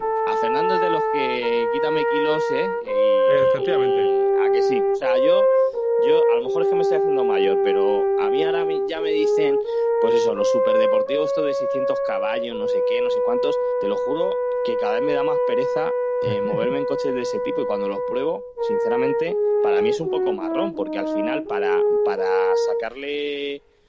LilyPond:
\new Staff \with { instrumentName = "horn" } { \time 4/4 \tempo 4 = 84 a'2 ais'2 | c''4 g'2 c''4 | ais'4 g'2.~ | g'8 gis'4 ais'4 c''4 cis''8~ |
cis''4. b'2~ b'8~ | b'1~ | b'2 ais'4 gis'4 | fis'8 e'8 dis'4 gis'4 ais'4 | }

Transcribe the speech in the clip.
a Fernando es de los que quítame kilos, ¿eh? Y, Efectivamente. a que sí. O sea, yo, yo, a lo mejor es que me estoy haciendo mayor, pero a mí ahora ya me dicen, pues eso, los superdeportivos, esto de 600 caballos, no sé qué, no sé cuántos, te lo juro que cada vez me da más pereza eh, moverme en coches de ese tipo y cuando los pruebo, sinceramente, para mí es un poco marrón, porque al final para, para sacarle